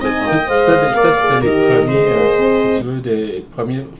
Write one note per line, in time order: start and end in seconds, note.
0.00 0.24 C4
0.00 0.45 D#4
0.00 0.94 D#5
0.00 0.26 G#5
0.26 0.48 A#3
0.26 0.49 G5
0.45 0.93 G#3
0.45 0.92 C5
0.45 1.42 F5
0.93 1.40 A#3
0.93 1.17 A#4
0.93 1.41 D5
1.20 1.43 G#4
1.41 1.89 D#3
1.41 1.87 G4
1.41 1.88 A#4
1.41 2.82 D#5
1.87 2.14 G#3
1.87 2.81 G#4
1.87 2.81 C5
2.16 2.37 A#3
2.37 2.82 C4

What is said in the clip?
C'était les premiers, euh, si tu veux, des premières